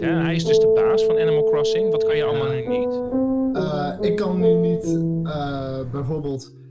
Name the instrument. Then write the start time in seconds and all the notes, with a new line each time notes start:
tuba
0.00 E3
0.45 A3
2.66 B3
3.11 C4
3.54 F#3
3.99 G#3
4.39 A3
4.83 E3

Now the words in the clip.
Hè? Hij is dus de baas van Animal Crossing. Wat kan je allemaal nu niet? Eh, ik kan nu niet, eh, bijvoorbeeld,